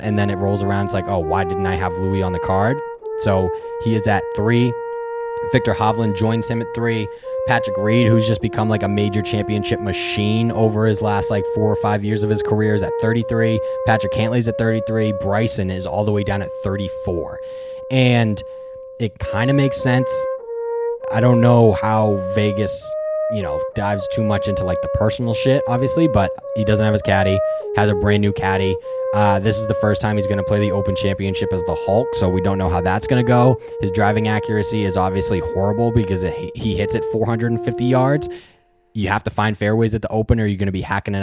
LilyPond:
\new Staff \with { instrumentName = "horn" } { \time 4/4 \tempo 4 = 50 f'4 g'8 ais'4 a'8 ais'4~ | ais'2 c''4 f'4~ | f'4 ais'4 gis'8 ais'8 c''4 | cis''4 c''2. |
cis''8 c''8 ais'8 c''8 cis''4 dis''8 c''16 dis''16 | cis''4 c''4 cis''8 dis''8 gis'8 ais'8 | c''8 cis''8 c''4 ais'4. a'8 | ais'2~ ais'8 a'8 f'4 | }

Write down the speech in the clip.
And then it rolls around. It's like, oh, why didn't I have Louis on the card? So he is at three. Viktor Hovland joins him at three. Patrick Reed, who's just become like a major championship machine over his last like four or five years of his career, is at 33. Patrick Cantlay's at 33. Bryson is all the way down at 34. And it kind of makes sense. I don't know how Vegas, you know, dives too much into like the personal shit, obviously, but he doesn't have his caddy, has a brand new caddy. Uh, this is the first time he's going to play the Open Championship as the Hulk, so we don't know how that's going to go. His driving accuracy is obviously horrible because it, he hits it 450 yards. You have to find fairways at the Open, or you're going to be hacking it